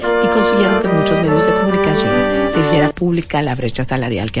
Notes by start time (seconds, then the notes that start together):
0.00 A#3 F4 D5
0.62 A3
0.84 G3 G4 D#5
1.24 F#3 A3 A4 D5
1.67 G3 G4
1.91 A3
2.08 G2 B3
2.31 C#4
2.52 D3 D4 F#4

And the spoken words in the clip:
y consiguieron que en muchos medios de comunicación se hiciera pública la brecha salarial que